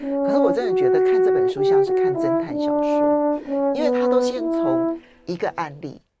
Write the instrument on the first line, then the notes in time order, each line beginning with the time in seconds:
horn
0.00 C#4
0.59 F#4
1.56 G4
1.86 F#4
2.14 E4
2.48 D4
3.44 C#4
3.76 B3
4.36 E4